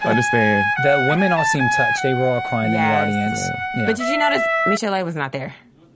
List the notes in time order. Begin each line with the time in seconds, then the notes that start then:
0.00 G#5
0.76 F#5
1.17 G#5
1.36 A5
1.58 G#5
1.97 F#5
3.99 E5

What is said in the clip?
Understand? The women all seemed touched. They were all crying Yes. in the audience. Yeah, But did you notice Michel'le A was not there?